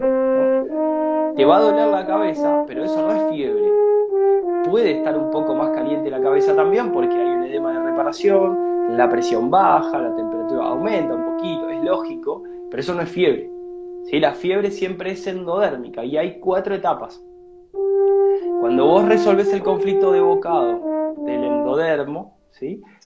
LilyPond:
\new Staff \with { instrumentName = "horn" } { \time 4/4 \tempo 4 = 88 c'4 dis'4 d'4 dis'8 d'8 | dis'4 gis'4 g'8 f'8 dis'4~ | dis'4 g'4 f'4 e'4 | f'2 e'2~ |
e'2 f'2~ | f'1~ | f'2 g'4 f'4~ | f'8 g'16 gis'16 g'4 f'8 dis'8 d'4 | }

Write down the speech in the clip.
¿no? Te va a doler la cabeza, pero eso no es fiebre. Puede estar un poco más caliente la cabeza también porque hay un edema de reparación, la presión baja, la temperatura aumenta un poquito, es lógico, pero eso no es fiebre. ¿sí? La fiebre siempre es endodérmica y hay cuatro etapas. Cuando vos resolves el conflicto de bocado del endodermo, ¿sí?